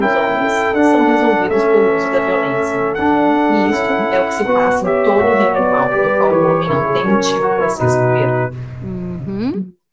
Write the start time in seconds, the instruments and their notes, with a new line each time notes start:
0.00 tuba C#4, trombone E4, horn A#4, trumpet G5
0.40 horn A4
0.73 tuba D4, trombone D4, trumpet F#5
1.48 tuba A3, trombone C#4, trumpet E5
2.94 tuba D4, trombone D4, trumpet F#5
3.70 tuba C#4, trombone E4
4.44 tuba B3, trombone F#4, horn B4
4.81 trombone G4, horn C#5, trumpet E5
5.17 tuba A#3, trombone F#4
5.55 tuba B3, trumpet D5
5.90 tuba G3, trombone G4, horn B4
6.29 tuba E3, trumpet C#5
6.66 tuba C#3, trombone E4, horn A#4
6.85 horn G#4
7.03 tuba F#3, trombone C#4, horn A#4
7.42 trombone F#4
7.60 trombone E4
7.77 tuba B2, trombone D#4, horn F#4, trumpet B4